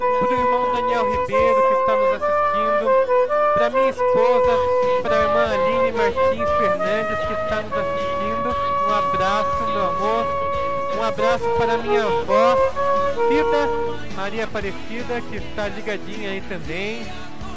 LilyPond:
\new Staff \with { instrumentName = "saxophone" } { \time 4/4 \tempo 4 = 137 b'2. c''4~ | c''4 d''4. c''8 b'8 d''8~ | d''8 c''8 b'2~ b'8 d''8~ | d''8 c''4 ais'8 c''8 d''4 dis''8~ |
dis''4. cis''2~ cis''8~ | cis''1~ | cis''4. c''8 ais'4 gis'8 ais'8 | c''4 cis''4 ais'2 | }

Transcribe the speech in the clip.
para o irmão Daniel Ribeiro que está nos assistindo, para minha esposa, para a irmã Aline Martins Fernandes que está nos assistindo. Um abraço, meu amor. Um abraço para minha avó, Cida Maria Aparecida, que está ligadinha aí também.